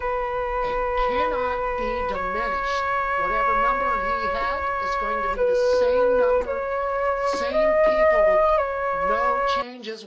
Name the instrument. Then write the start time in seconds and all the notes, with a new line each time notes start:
flute
0.00 B4
2.14 C#5
5.36 B4
6.45 C#5
7.51 D#5
8.57 C#5